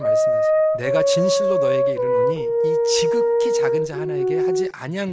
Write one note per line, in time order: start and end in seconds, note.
0.00 0.78 D#5
0.81 1.96 C#5
1.96 2.35 B4
2.36 3.92 A#4
3.93 4.71 F#4